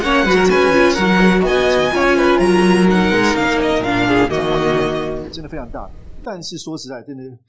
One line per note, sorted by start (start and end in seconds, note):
0.00 0.25 A#3
0.00 0.27 C#4
0.00 0.25 C#5
0.00 0.48 F#5
0.25 0.49 F#3
0.25 0.72 F#4
0.25 0.36 B4
0.36 0.48 A#4
0.49 0.97 C#4
0.49 0.93 B4
0.49 0.93 G#5
0.72 0.96 F4
0.93 1.42 F#3
0.93 1.91 F#4
0.93 1.41 A#4
0.93 1.41 F#5
1.42 1.90 B3
1.42 1.94 D#5
1.42 2.39 G#5
1.91 2.39 C#4
1.91 2.86 F4
1.91 2.17 C#5
2.17 2.40 B4
2.39 3.10 F#3
2.39 4.06 A#4
2.39 2.87 A#5
2.87 3.83 D#4
2.87 3.35 F#5
3.11 3.34 G#3
3.34 3.82 A#3
3.34 3.59 F5
3.61 3.83 D#5
3.83 4.29 A#2
3.83 4.29 D4
3.83 4.29 F5
4.06 4.30 G#4
4.29 5.24 D#3
4.29 5.24 A#3
4.29 5.25 F#4
4.29 5.25 D#5